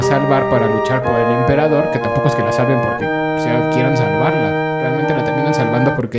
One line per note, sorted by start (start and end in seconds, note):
0.00 0.50 G3
0.00 1.00 G4
0.00 2.00 D#5
0.00 1.01 A#5
0.52 1.02 G#3
1.02 2.99 A#3
1.02 1.52 F4
1.02 3.00 G#5
1.52 2.00 D#4
2.00 3.00 F4
2.00 2.98 D5
2.98 5.99 D#3
2.98 5.00 D#4
2.98 5.97 A#4
2.98 6.00 G5
5.00 6.00 D4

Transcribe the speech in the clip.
salvar para luchar por el emperador, que tampoco es que la salven porque sea, quieran salvarla. Realmente la terminan salvando porque